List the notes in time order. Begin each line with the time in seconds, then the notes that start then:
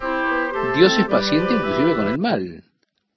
0.00 C4 E4 G4 C5
0.28 B3
0.50 A3 G4 A4
0.83 C4
1.06 G3 G4 B4 D5
1.37 F3
1.62 E3 E5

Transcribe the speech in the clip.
Dios es paciente inclusive con el mal.